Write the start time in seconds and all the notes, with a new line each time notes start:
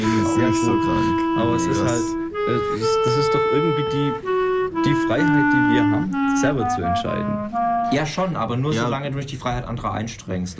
0.00 E4
2.31 G#4
2.79 A4
4.22 F#4
4.71 E4
5.13 D4
6.07 C#4
6.56 B3
6.80 A#3
7.02 G#3
7.50 A#3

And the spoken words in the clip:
wie die ist nicht so gut. krank. Aber es Nee, ist das- halt, das, das ist doch irgendwie die, die Freiheit, die wir haben, selber zu entscheiden. Ja, schon, aber nur Ja. solange du nicht die Freiheit anderer einstrengst.